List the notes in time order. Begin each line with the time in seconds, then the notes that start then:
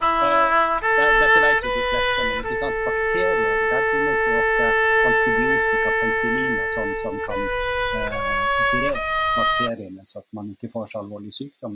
0.00 E4
0.81 A4
1.61 B4
2.43 A4
7.29 B4
8.10 C#5
8.94 D#5